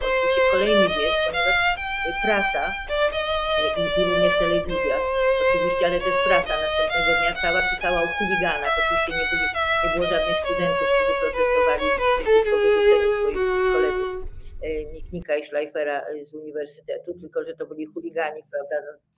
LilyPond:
\new Staff \with { instrumentName = "violin" } { \time 4/4 \tempo 4 = 135 c''4. d''8 dis''4 f''4 | g''2~ g''8 d''8 dis''4~ | dis''8 d''2 c''4.~ | c''4. cis''4 dis''4 f''8~ |
f''8 fis''4 gis''2 e''8~ | e''8 fis''4 e''4 dis''4 cis''8~ | cis''4. b'4 cis''8 b'8 a'8 | gis'2 fis'2 | }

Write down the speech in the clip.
Odbył się kolejny wiec, ponieważ y, prasa i, i, również telewizja, oczywiście, ale też prasa następnego dnia cała pisała o chuliganach. Oczywiście nie, byli, nie było żadnych studentów, którzy protestowali przeciwko wyrzuceniu swoich kolegów Michnika i Schleifera z uniwersytetu, tylko że to byli chuligani, prawda,